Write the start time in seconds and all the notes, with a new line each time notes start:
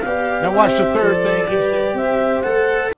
0.00 B3 G4 D5 F5
0.51 C4 C5 E5
0.97 F3 A4 D5
1.48 G3 G4 B4
1.93 C4 C5 E5
2.41 A3 A4 F#5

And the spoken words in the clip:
Now, watch the third thing he says